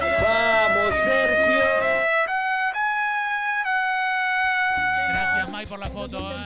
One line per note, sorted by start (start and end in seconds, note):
0.00 0.90 E5
0.90 1.81 D#5
1.81 2.26 E5
2.27 2.72 F#5
2.74 3.64 G#5
3.64 5.43 F#5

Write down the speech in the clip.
¡Vamos, Sergio! Gracias, Mike, por la foto, te ¿eh?